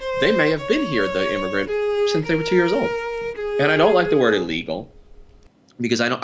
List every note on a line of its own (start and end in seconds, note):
0.00 0.56 C5
0.57 1.66 C#5
1.66 2.22 G#4
2.23 3.35 A#4
3.36 4.47 G#4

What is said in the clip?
they may have been here, the immigrant, since they were two years old. And I don't like the word illegal because I don't.